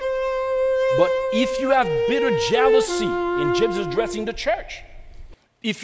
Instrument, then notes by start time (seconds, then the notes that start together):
violin
0.00 C5
1.81 A#4
2.52 A4
2.88 F4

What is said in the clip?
But if you have bitter jealousy, and James is addressing the church, if